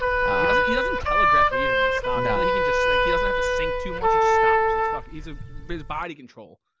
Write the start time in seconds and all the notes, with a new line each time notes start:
0.00 B4
1.04 D5
1.50 C5
2.02 B4
4.01 A4